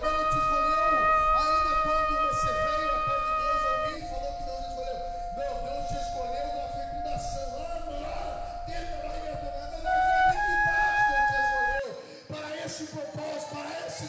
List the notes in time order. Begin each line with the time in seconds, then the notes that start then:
0.01 D#5
3.94 F5
9.83 F#5
10.34 G#5